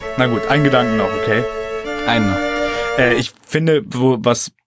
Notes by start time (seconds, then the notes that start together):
0.00 A3 A4 C#5 E5
1.84 D4 D5 F5
2.33 A#4
2.77 A#3
2.99 F4 G5
3.10 G#5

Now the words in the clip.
na gut, einen Gedanken noch, okay? Einen noch. Äh, ich finde, wo, was,